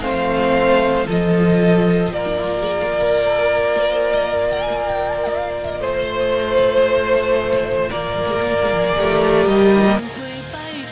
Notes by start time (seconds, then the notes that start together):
0.00 A3 C4 C5 F5
1.03 F3 F4 A4 D#5
2.12 A#3 A#4 D5
5.79 A3 C5
7.90 A#3 A#4 D5
8.96 A3 G4
9.46 G3 D#5